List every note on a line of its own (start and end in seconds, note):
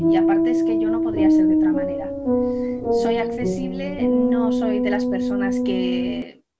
0.00 1.13 E4
1.15 1.71 D#4
1.71 2.25 C#4
2.25 2.81 B3
2.84 3.41 A#3
3.42 3.98 F#3
3.98 6.22 B3